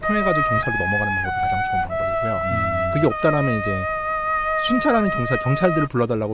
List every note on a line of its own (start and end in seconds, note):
0.01 0.62 D#5
0.62 1.24 G#5
1.24 1.86 F#5
1.88 3.09 E5
3.09 5.87 D#5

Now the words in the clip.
통해 가지고 경찰로 넘어가는 방법이 가장 좋은 방법이고요. 음. 그게 없다라면 이제 순찰하는 경찰 경찰들을 불러달라고